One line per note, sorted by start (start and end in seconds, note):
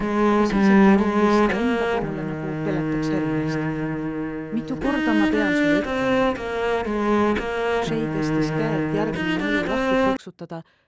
0.00 0.49 G#3
0.52 0.99 G3
0.99 1.50 G#3
1.52 2.02 A#3
2.02 4.81 D#3
4.84 5.33 D#4
5.33 5.83 D4
5.85 6.35 C4
6.36 6.85 A#3
6.85 7.36 G#3
7.38 7.87 A#3
7.87 9.14 D#3
9.16 9.39 D#4
9.39 9.65 D4
9.66 10.17 C4